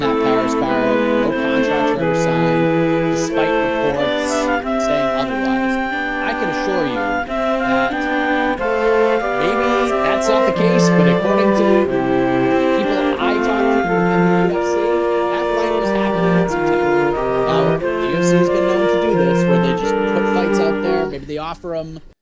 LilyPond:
<<
  \new Staff \with { instrumentName = "clarinet" } { \time 4/4 \tempo 4 = 91 a'4 b'4 c''4 b'4~ | b'4 c''4 d''8 e''16 f''16 e''4 | g''2~ g''8 f''8 e''8 f''8 | g''4 f''2 e''4 |
d''2 c''2 | f''2 d''2~ | d''4 f''4 dis''4 c''4 | d''4 c''4 ais'2 | }
  \new Staff \with { instrumentName = "saxophone" } { \time 4/4 e'2~ e'8 a'8 gis'4~ | gis'4 a'4 g'2~ | g'1~ | g'4 c''4 d''4. c''8~ |
c''4 b'4 g'2 | f'8 g'8 a'4 ais'2~ | ais'2. c''4~ | c''8 ais'4 a'4. g'8 fis'8 | }
  \new Staff \with { instrumentName = "viola" } { \time 4/4 c'4 b4 c'8 d'8 e'4~ | e'2 d'4 c'4~ | c'4 d'2 c'4 | d'4 a'4 g'4. a'16 ais'16 |
a'4 g'8 f'8 e'4. d'8 | c'4 f'2. | g'4 f'4 g'4 f'4~ | f'4.~ f'16 dis'16 d'2 | }
  \new Staff \with { instrumentName = "cello" } { \time 4/4 a4 gis4 a4 e4~ | e4 a4 b4 c'4~ | c'4 b2 c'4 | b4 a4 b4 c'4 |
f4 g4 c4 c'8 ais8 | a4 f4 ais4. a8 | g8 f8 dis8 d8 c8 e8 a8 f8 | ais4 f4 g2 | }
>>